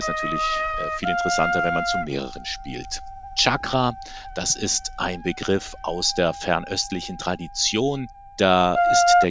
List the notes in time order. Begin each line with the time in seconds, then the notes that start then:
0.00 D#5
1.02 F5
2.04 G5
8.73 F5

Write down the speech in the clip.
ist natürlich äh, viel interessanter, wenn man zu mehreren spielt. Chakra, das ist ein Begriff aus der fernöstlichen Tradition. Da ist der